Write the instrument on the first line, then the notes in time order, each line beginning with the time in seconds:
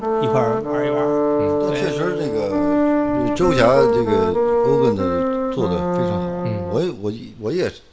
bassoon
0.00 A3
0.62 D3
2.48 D4
3.39 C4
3.73 A#3
4.04 A3
4.32 A#3
4.97 C4
5.57 F3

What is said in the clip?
一块儿玩一玩？对。但确实这个呃周霞这个欧根的做的非常好，嗯。我也我我也